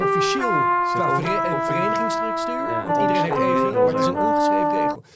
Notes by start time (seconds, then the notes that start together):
0.00 G4
0.39 F4
1.24 E4
2.86 D4
3.34 C4
3.72 B3
3.93 C4
4.13 D4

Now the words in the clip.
officieel qua vere- een verenigingsstructuur, Ja, want iedereen heeft evenveel, regel, maar het is een maar. ongeschreven regel.